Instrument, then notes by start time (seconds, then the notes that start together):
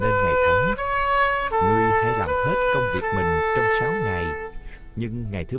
oboe
0.00 B4
0.77 C#5
1.51 A4
2.26 B4
3.01 A4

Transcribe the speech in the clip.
nên ngày thánh. Ngươi hãy làm hết công việc mình trong sáu ngày, nhưng ngày thứ